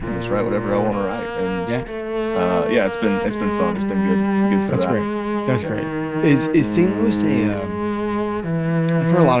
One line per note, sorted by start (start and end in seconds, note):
0.01 0.92 A#2
0.92 1.86 A#3
1.87 2.81 A3
2.81 3.28 A#3
3.28 3.75 G#3
3.77 4.70 G3
4.70 5.62 G#3
5.62 6.56 D#3
6.58 7.51 G#2
7.52 8.43 G#3
8.43 9.36 E3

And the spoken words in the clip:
can just write whatever I want to write, and Yeah. uh, yeah, it's been it's been fun. It's been good good for That's that. That's great. That's Yeah. great. Is is St. Louis a um I've heard a lot